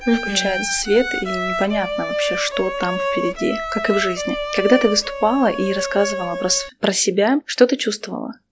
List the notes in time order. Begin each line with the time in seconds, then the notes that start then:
0.00 G5
0.84 F#5
1.24 E5
1.69 D5
2.51 C#5
3.36 E5
4.16 D5
5.03 C#5